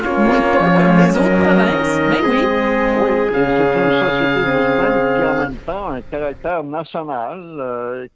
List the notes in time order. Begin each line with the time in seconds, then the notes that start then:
0.00 C#4 F4 C#5
0.06 A#3
0.59 F3
1.13 F#3 A#4 D#5
1.69 D#3
2.22 G#3 C4 G#4
3.30 C#3 C#4 F5
4.42 C4